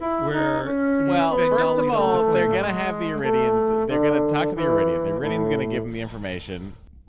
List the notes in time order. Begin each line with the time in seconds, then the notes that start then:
0.00 E4
0.32 D#4
0.63 C#4
1.28 B3
1.96 A3
2.59 G#3
3.22 A3
3.88 D3
4.55 E3
5.21 A2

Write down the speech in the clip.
where he well, first of all the they're gonna have the Yridians. They're gonna talk to the Yridian. The Yridian's gonna give him the information.